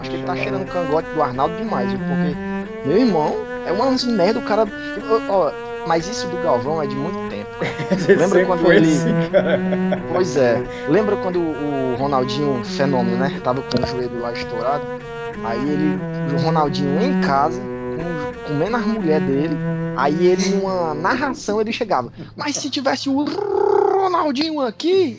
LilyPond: \new Staff \with { instrumentName = "cello" } { \time 4/4 \tempo 4 = 90 c4 c'8 b8 a8 g8 f8 g8 | a4 b4 cis'4 d'8 cis'8 | ais4 b4 gis4 ais4 | b4 e4 fis4 b,4 |
b4 ais4 gis4 fis4 | ais4 b4. ais8 gis8 fis8 | e4 fis4 b,4 b8 ais8 | gis8 fis8 e4 fis4 b,4 | }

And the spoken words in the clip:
Acho que ele tá Chapado. cheirando o cangote do Arnaldo demais, viu? Porque, meu irmão, é uma merda, o cara. Ó, mas isso do Galvão é de muito tempo, cara. Lembra quando ele- assim. Pois é. Lembra quando o Ronaldinho, fenômeno, né? Tava com o joelho lá estourado. Aí ele, o Ronaldinho em casa, com, comendo as mulheres dele. Aí ele, numa narração, ele chegava. Mas se tivesse o Ronaldinho aqui.